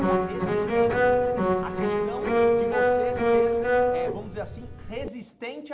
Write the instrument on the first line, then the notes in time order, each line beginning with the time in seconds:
double bass
0.00 F#3
0.46 G#3
0.68 A#3
0.92 B3
1.37 F#3
1.81 G#3
2.28 A#3
2.71 B3
3.17 A#3
3.63 B3